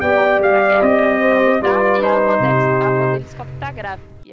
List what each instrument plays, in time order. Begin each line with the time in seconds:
0.00 tuba B3, trombone G4, horn D5, trumpet G5
0.39 tuba G3, trumpet F5
0.82 tuba C4, trumpet D#5
1.20 horn C5
1.61 tuba G3, trombone F4, horn B4, trumpet D5
2.00 trombone D#4, trumpet C5
2.39 tuba C3, horn G4